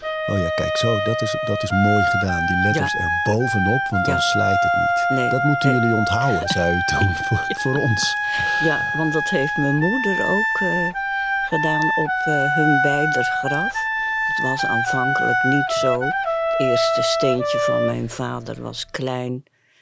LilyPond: \new Staff \with { instrumentName = "clarinet" } { \time 4/4 \tempo 4 = 107 dis''2. f''4 | g''4 gis''4 g''4 f''4~ | f''2.~ f''8 g''8~ | g''4. gis''2~ gis''8~ |
gis''4. a''2 g''8~ | g''8 a''4 fis''2~ fis''8 | g''8 a''4. g''8 fis''4. | e''8 fis''16 g''16 e''2 d''4 | }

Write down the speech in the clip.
oh ja, kijk zo, dat is, dat is mooi gedaan. Die letters er bovenop, want dan slijt het niet. Nee, dat moeten nee. jullie onthouden, zei u toen, voor, voor ons. Ja, want dat heeft mijn moeder ook uh, gedaan op uh, hun beider graf. Dat was aanvankelijk niet zo. Het eerste steentje van mijn vader was klein.